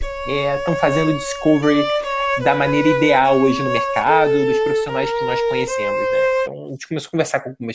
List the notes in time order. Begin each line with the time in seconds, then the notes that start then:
0.01 C#5
1.62 D5
2.03 C#5
2.40 B4
3.24 C#5
4.07 A4
4.87 A#4
5.67 C5